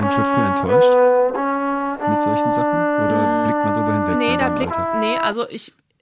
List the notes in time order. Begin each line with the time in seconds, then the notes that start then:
0.01 C#4
0.67 B3
1.35 C#4
1.99 D4
4.69 E4